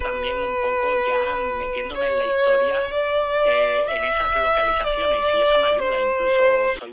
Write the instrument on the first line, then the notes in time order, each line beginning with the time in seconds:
violin
0.00 B4
1.94 C#5
2.91 D5
3.87 E5
4.84 D5
5.79 C5